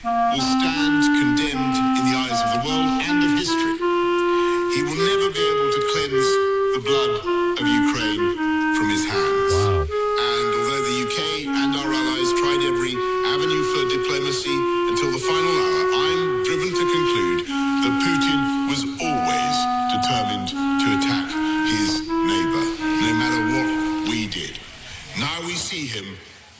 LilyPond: \new Staff \with { instrumentName = "clarinet" } { \time 4/4 \tempo 4 = 79 ais8 c'8 d'4 c'4 ais8 c'8 | d'8 e'8 f'4. g'8 gis'4 | g'4 gis'8 f'8 d'8 dis'16 f'16 dis'4 | g'4 gis'2 cis'8 dis'8 |
f'4 fis'2 f'4 | fis'2 f'4 cis'4~ | cis'4 b2 cis'4 | dis'4 e'4 dis'2 | }